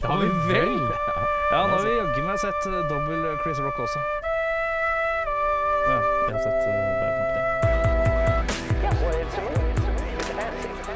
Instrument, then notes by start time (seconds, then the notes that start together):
flute
0.01 D5
4.22 E5
5.25 D5
6.32 E5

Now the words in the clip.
Det har vi vel. Ja. Ja, nå har vi jaggu meg sett uh, dobbel uh, Chris Rock også. Ja, vi har sett uh, Bad Company. Yeah, well,